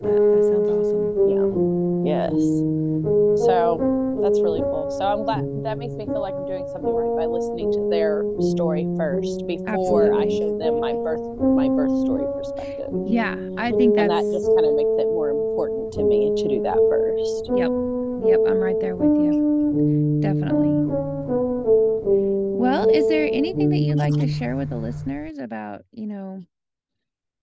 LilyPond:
\new Staff \with { instrumentName = "tuba" } { \time 4/4 \tempo 4 = 79 gis4. g8 f4 dis4 | gis8 ais8 c'8 gis8 cis'4 cis4 | cis'4 ais4 gis4 f4 | fis4 gis4 ais4 c'4 |
cis'4 fis4 gis4 a4~ | a4 gis4 a4 b4 | a4 d'4 d4 d'8 cis'8 | b8 a8 g4 a4 d4 | }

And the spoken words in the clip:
That that sounds awesome. Yeah. Yes. So that's really cool. So i'm glad that makes me feel like i'm doing something right by listening to their story first before Absolutely. i show them my birth my birth story perspective yeah i think that and that just kind of makes it more important to me to do that first yep Yep, I'm right there with you. Definitely. Well, is there anything that you'd like to share with the listeners about, you know,